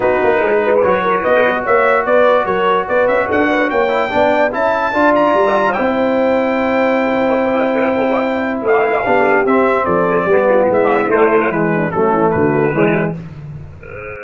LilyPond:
<<
  \new Staff \with { instrumentName = "trumpet" } { \time 4/4 \tempo 4 = 146 b'2 cis''4 dis''4 | e''4 d''4 cis''4 d''8 e''8 | fis''4 g''2 a''4~ | a''8 ais''4. g''2~ |
g''1~ | g''4 f''2 e''4 | d''2 e''4 c''4 | b'4 a'4 b'2 | }
  \new Staff \with { instrumentName = "horn" } { \time 4/4 fis'4 gis'8 b'4 ais'8 b'4 | cis''4 b'4 ais'4 b'4 | a'8 b'8 cis''4 d''4 e''4 | d''2 c''2~ |
c''1~ | c''2 g'2 | a'4 g'8 f'8 e'2~ | e'8 d'8 cis'4 fis'4 e'4 | }
  \new Staff \with { instrumentName = "trombone" } { \time 4/4 dis'2 fis'2~ | fis'1~ | fis'4. e'8 d'4 e'4 | f'2 e'2~ |
e'1~ | e'2 d'4 c'4~ | c'4 b2 a4 | gis4 a2 gis4 | }
  \new Staff \with { instrumentName = "tuba" } { \time 4/4 b8 ais8 gis4 fis4 b4 | ais4 b4 fis4 b8 cis'8 | d'4 ais4 b4 cis'4 | d'4 g4 c'2~ |
c'1~ | c'4 a4 b4 c'4 | f4 g4 gis4 a4 | e4 fis8 e8 d4 e4 | }
>>